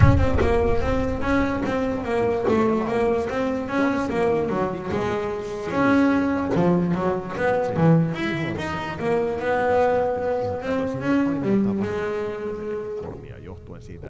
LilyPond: \new Staff \with { instrumentName = "double bass" } { \time 4/4 \tempo 4 = 147 cis'8 c'8 ais4 c'4 cis'4 | c'4 ais4 a4 ais4 | c'4 cis'4 ais4 fis4 | gis2 cis'2 |
f4 fis4 b4 e4 | e'4 dis'4 ais4 b4~ | b2 c'4 cis'4 | g4 gis2. | }